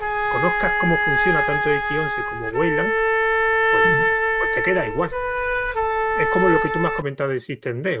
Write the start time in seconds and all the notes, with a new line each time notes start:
0.00 G#4
2.53 A4
5.11 B4
5.74 A4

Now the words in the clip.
conozcas cómo funciona tanto X11 como Wayland, pues, pues te queda igual. Es como lo que tú me has comentado de SystemD.